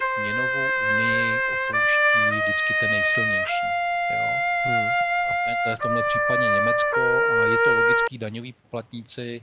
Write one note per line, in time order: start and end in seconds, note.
0.00 1.73 C5
1.73 2.30 D5
2.31 3.46 D#5
3.46 5.77 F5
5.80 6.92 D5
6.92 8.08 A#4